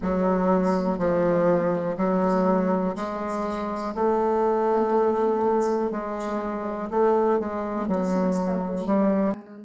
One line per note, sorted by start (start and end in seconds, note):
0.02 0.98 F#3
0.98 1.96 F3
1.97 2.95 F#3
2.96 3.94 G#3
3.94 5.91 A3
5.91 6.89 G#3
6.90 7.39 A3
7.39 7.87 G#3
7.87 8.85 F#3
8.86 9.34 G3